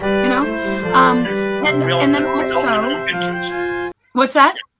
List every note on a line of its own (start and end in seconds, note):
0.00 0.40 G3
0.00 0.42 G4
0.00 0.41 B4
0.00 0.41 D5
0.41 0.61 A3
0.41 0.82 E4
0.41 0.81 C5
0.41 1.23 C5
0.61 0.82 G3
0.81 1.24 F3
0.81 1.23 A4
0.81 1.64 D5
1.23 1.65 G3
1.23 3.11 G4
1.23 1.64 B4
1.65 2.07 C3
1.65 3.92 C5
1.65 3.11 E5
2.09 3.12 C4
3.11 3.50 F3
3.11 3.92 F4
3.11 3.31 F5
3.31 3.49 G5
3.49 3.92 F4
3.49 3.91 G#5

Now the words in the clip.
you know. Um, and and, and then also, what's that?